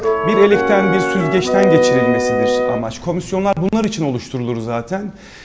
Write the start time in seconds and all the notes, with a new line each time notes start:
0.00 A3 E4 A4 C#5
0.50 A#3 C#4 F#4 F#5
1.19 E5
1.42 B3 D#5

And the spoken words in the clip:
bir elekten bir süzgeçten geçirilmesidir amaç. Komisyonlar bunlar için oluşturulur zaten.